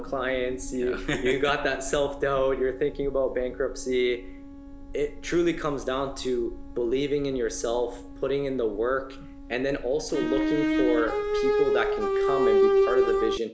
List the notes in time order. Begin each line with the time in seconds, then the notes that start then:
0.00 C#4
10.14 D#4
11.07 G#4
12.00 G4